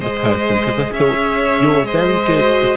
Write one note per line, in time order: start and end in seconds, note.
0.00 0.90 G#3
0.00 2.33 G#4
0.00 0.92 C5
0.00 0.92 D#5
0.92 1.83 C#4
0.92 1.86 C#5
0.92 1.85 E5
1.83 2.76 G#3
1.83 2.76 C5
1.83 2.76 D#5
2.34 2.76 F#4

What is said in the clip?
the person because I thought, you're a very good. It's